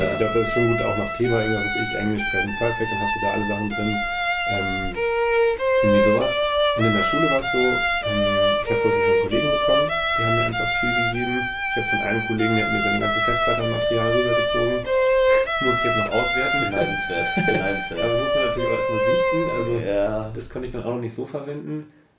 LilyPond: \new Staff \with { instrumentName = "violin" } { \time 4/4 \tempo 4 = 97 e''2 fis''4. g''8 | a''2 f''2 | ais'4 c''4 d''4 e''4 | f''4 d''4 ais'4 d''4 |
e''4 f''4 g''2 | f''4 e''4 d''2 | c''4 e''4 f''4 g''4~ | g''4 d''4 c''2 | }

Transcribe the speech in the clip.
Also ich glaube, das ist schon gut auch nach Thema, irgendwas ist ich, Englisch, Present Perfect, dann hast du da alle Sachen drin. Ähm, irgendwie sowas. Und in der Schule war es so, ähm, ich habe voll viel von Kollegen bekommen, die haben mir einfach viel gegeben. Ich habe von einem Kollegen, der hat mir seine ganze Festplatte an Material rübergezogen. Das muss ich jetzt noch auswerten. Beneidenswert. Beneidenswert. Aber das muss man natürlich auch erstmal sichten. Also ja. das konnte ich dann auch noch nicht so verwenden.